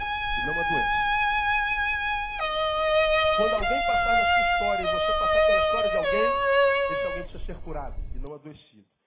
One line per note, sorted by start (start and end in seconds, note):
0.00 2.39 G#5
2.39 3.60 D#5
3.62 4.83 F5
4.83 6.03 D#5
6.03 7.24 C#5